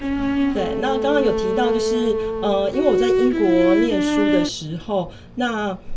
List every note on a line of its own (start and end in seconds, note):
0.00 0.56 C#4
0.56 2.73 A3
2.73 3.31 F#4
3.32 3.89 E4
3.89 4.48 D4